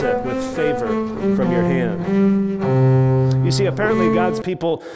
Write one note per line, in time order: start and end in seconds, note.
0.00 0.24 B3
0.24 0.54 C4
0.56 0.85 B3
0.85 1.15 A3
1.20 1.43 G3
1.43 2.03 F3
2.04 2.63 G3
2.63 3.83 C3
3.89 4.42 A3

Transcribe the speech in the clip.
it with favor from your hand. You see, apparently God's people